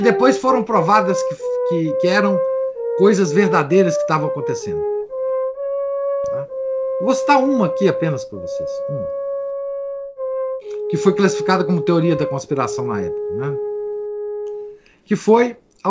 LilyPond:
\new Staff \with { instrumentName = "horn" } { \time 4/4 \tempo 4 = 130 g'4 a'8 b'8 c''4 b'4 | c''2 ais'4 a'4 | d''4 c''8 ais'8 gis'4 c''4 | cis''2 c''2~ |
c''2 cis''2~ | cis''2 c''4 gis'4~ | gis'2 c''4 gis'4~ | gis'1 | }